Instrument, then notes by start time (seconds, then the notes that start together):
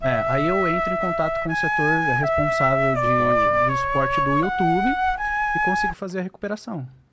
flute
0.01 E5
1.48 G#5
2.22 E5
2.95 D5
3.68 C#5
4.42 F#5
5.17 G#5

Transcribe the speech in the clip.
É, aí eu entro em contato com o setor responsável de, Suporte, né? do suporte do YouTube e consigo fazer a recuperação.